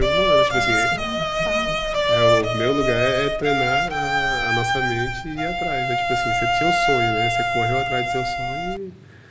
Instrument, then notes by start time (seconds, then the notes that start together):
violin
0.01 D5
0.50 F5
0.97 D#5
1.94 D5
2.43 D#5
3.43 F5
3.90 G5
5.36 F5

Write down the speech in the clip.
Eu mando, tipo é assim, isso que eu falo. É, o meu lugar é treinar a, a nossa mente e ir atrás. É tipo assim, você tinha um sonho, né? Você correu atrás do seu sonho e,